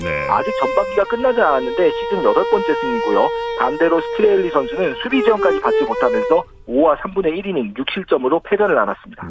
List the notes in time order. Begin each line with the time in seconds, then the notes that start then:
0.00 C5
1.03 A#4
5.10 G#4
5.36 G4
5.63 A4
5.90 B4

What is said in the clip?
네. 아직 전반기가 끝나지 않았는데 시즌 여덟 번째 승리고요. 반대로 스트레일리 선수는 수비 지원까지 받지 못하면서 5와 3분의 1이닝 6실점으로 패전을 안았습니다.